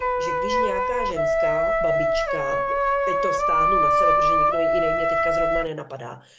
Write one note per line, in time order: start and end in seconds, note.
0.00 1.13 B4
1.15 2.26 E5
2.26 3.39 C#5
3.39 4.51 D5
4.51 5.64 E5